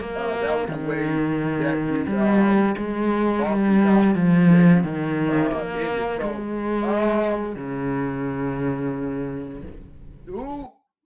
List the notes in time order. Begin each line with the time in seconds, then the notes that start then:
0.00 A#3
0.68 D#3
2.06 G3
2.77 G#3
3.46 G3
4.15 F3
4.83 D#3
5.51 A#3
6.21 G#3
7.55 C#3